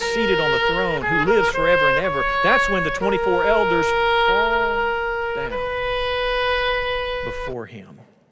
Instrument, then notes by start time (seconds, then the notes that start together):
oboe
0.00 A#4
1.02 G#4
1.26 A#4
1.53 C5
2.02 C#5
3.00 A#4
5.50 B4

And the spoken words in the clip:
seated on the throne, who lives forever and ever, that's when the 24 elders fall down before Him